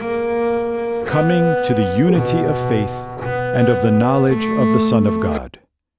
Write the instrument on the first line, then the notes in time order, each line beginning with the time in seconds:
double bass
0.00 A#3
1.09 B3
2.16 B2
3.24 B3
4.30 A3